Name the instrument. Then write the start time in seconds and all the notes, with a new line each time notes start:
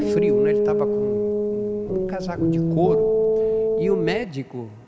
tuba
0.00 G#3
1.88 F#3
2.38 E3
2.82 A3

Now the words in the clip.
frio, né? ele estava com um, um, casaco de couro. E o médico,